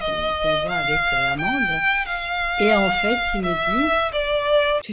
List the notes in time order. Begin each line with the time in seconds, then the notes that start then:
0.00 D#5
0.68 F5
1.38 G5
2.05 F5
3.43 E5
4.12 D5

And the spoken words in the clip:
qu'on voit avec euh, Amande. Et en fait, il me dit, tu